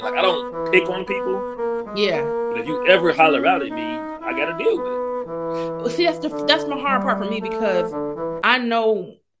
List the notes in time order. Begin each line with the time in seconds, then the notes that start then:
0.00 B3
0.51 E3
1.05 B3
1.56 A#3
1.85 G#3
2.12 A#3
2.65 B3
3.15 C#4
3.68 D#4
4.20 E4
4.75 B3
5.25 E3
6.28 D3
6.87 G3
7.39 A3
7.89 D3
8.14 E3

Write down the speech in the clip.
Like I don't pick on people, Yeah. but if you ever holler out at me, I got to deal with it. Well, see, that's the that's my hard part for me because I know